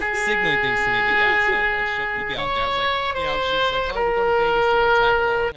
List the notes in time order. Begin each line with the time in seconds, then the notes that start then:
0.00 G#4
2.37 C#5
3.14 C5
3.94 A#4